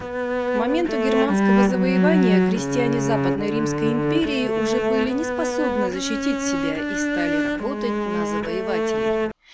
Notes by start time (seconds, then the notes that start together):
0.00 B3
0.87 A3
1.29 G3
1.70 F#3
2.56 C#3
3.38 D3
4.24 A3
5.07 B3
5.93 C#4
6.75 D4
7.59 G#3
8.45 A3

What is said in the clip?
К моменту германского завоевания крестьяне Западной Римской империи уже были не способны защитить себя и стали работать на завоевателей.